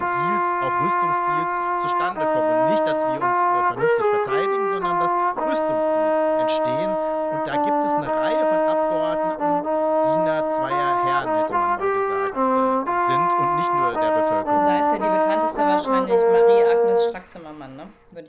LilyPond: \new Staff \with { instrumentName = "trombone" } { \time 4/4 \tempo 4 = 112 f'1 | dis'2 f'4 ais'8 gis'8 | g'4 f'4 dis'2~ | dis'2 d'4 dis'4~ |
dis'4. d'8 dis'2 | f'4 dis'8 f'8 g'4 c'4 | f'2 dis'4 d'4 | dis'4 d'8 c'8 ais2 | }